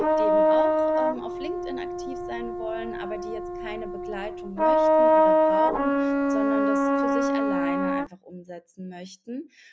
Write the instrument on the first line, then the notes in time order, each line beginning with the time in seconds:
trombone
0.00 D#4
1.14 F4
4.57 D#4
5.76 C#4